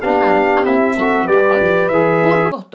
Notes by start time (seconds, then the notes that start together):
0.00 B3 D4 G4 F5
0.64 C4 E4 E5
0.98 F#4 A4
1.24 G3 G4 B4 D5
1.60 F3
1.88 E3 G#4 E5